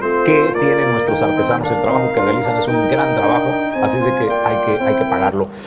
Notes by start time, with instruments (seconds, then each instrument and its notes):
0.00 tuba A3, trombone C4, horn F4, trumpet C5
0.52 tuba A#3, trombone A#3, trumpet D5
1.04 tuba D#3, horn D#4, trumpet G5
1.34 trombone C4
1.58 tuba A#3, trombone D4, horn A#4, trumpet F5
1.87 tuba C4, trombone D#4
2.16 tuba D4, trombone F4
2.42 tuba A#3, trombone D4
2.66 tuba D#4, trombone D#4, trumpet G5
3.20 tuba D4
3.71 tuba C4, horn C5, trumpet G#5
4.00 trombone F4
4.25 tuba A#3, horn D5, trumpet G5
4.78 tuba C4, trombone E4, horn C5
5.07 horn A#4